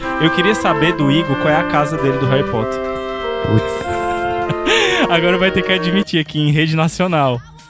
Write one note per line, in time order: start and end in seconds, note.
0.00 0.31 C4
0.00 1.27 E4
0.00 0.63 G4
0.00 1.26 C5
0.31 0.62 B3
0.63 0.96 A3
0.63 0.95 A4
0.97 1.27 G3
0.97 1.92 C5
1.26 1.91 F3
1.26 1.93 D4
1.26 2.54 D5
1.92 2.23 E3
1.92 3.83 G4
1.92 2.54 B4
2.23 2.55 G3
2.54 3.21 C4
2.54 4.78 C5
2.54 3.82 E5
3.21 3.85 A#3
3.82 4.77 A3
3.82 5.43 F4
3.82 4.46 F5
4.46 4.78 D#5
4.77 5.41 A#3
4.77 6.03 A#4
4.77 5.09 C#5
5.09 5.41 C5
5.41 6.03 D#3
5.41 5.73 F#4
5.41 6.03 C#5
5.73 6.03 D#4